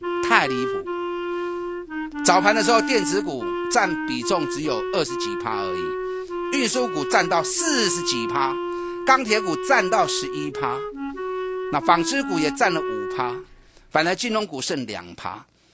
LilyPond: \new Staff \with { instrumentName = "clarinet" } { \time 4/4 \tempo 4 = 143 f'4 g'4 f'2~ | f'8 dis'8 d'2. | f'4 dis'4 f'4 fis'4 | f'4 fis'2 f'4 |
fis'2 f'2~ | f'2 fis'2~ | fis'4 gis'4 cis'8 fis'4. | e'4 cis'4 fis'2 | }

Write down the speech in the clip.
太离谱，早盘的时候，电子股占比重只有二十几趴而已，运输股占到四十几趴，钢铁股占到十一趴，那纺织股也占了五趴，反而金融股剩两趴。